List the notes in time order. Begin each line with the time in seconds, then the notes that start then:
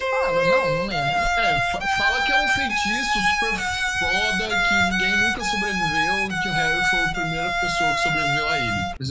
0.00 C5
0.90 F5
1.80 G5
2.69 G#5
3.57 F#5
4.49 F5
4.91 F#5
5.39 G#5
6.29 F#5
7.14 F5